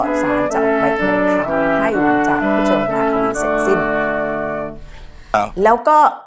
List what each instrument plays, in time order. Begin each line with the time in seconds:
0.00 bassoon B3, clarinet D4, oboe G#4, flute E5
0.27 flute D5
0.49 bassoon A3, clarinet C#4, oboe A4, flute E5
0.96 bassoon F#3, clarinet D4, flute D5
1.43 bassoon E3, clarinet C#4, oboe G4, flute E5
1.92 bassoon D3, clarinet D4, oboe F#4, flute F#5
2.40 bassoon G3, oboe B4, flute E5
2.86 bassoon A3, clarinet C#4, oboe A4
3.11 oboe E4
3.33 bassoon D3, clarinet A3, oboe F#4, flute D5